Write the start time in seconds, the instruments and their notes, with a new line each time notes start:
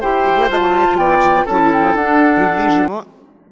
0.00 bassoon E4, clarinet G4, oboe C5, flute G5
0.48 bassoon F4, clarinet F4, flute A5
0.96 bassoon B3, oboe D5, flute G5
1.45 bassoon C#4, clarinet E4, oboe A4, flute A5
1.72 flute G5
1.94 bassoon D4, clarinet D4, flute F#5